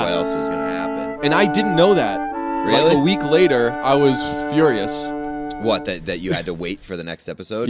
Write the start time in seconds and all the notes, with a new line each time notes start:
0.00 A3 C#4 A4 E5
1.14 D3 D4 F#5
1.70 D4
2.04 G5
2.30 C#4 E4 A5
3.03 D4 F#5
4.17 D3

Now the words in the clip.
see what else was gonna happen. and I didn't know that. Like a week later, I was furious. What that that you had to wait for the next episode?